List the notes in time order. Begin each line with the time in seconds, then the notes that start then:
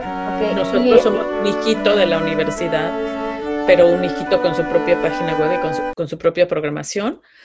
0.00 F#3 C#4 A#4 F#5
0.45 E5
0.86 B3 D4 F#4 D5
1.30 A3
1.72 G3 B4 E5
2.55 A3 C#4 A4
3.40 D4 F#5
3.82 C#4
4.25 B3 B4
4.68 A3
5.08 B3 G5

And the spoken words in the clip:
Nosotros somos un hijito de la universidad pero un hijito con su propia página web y con su, propia programación,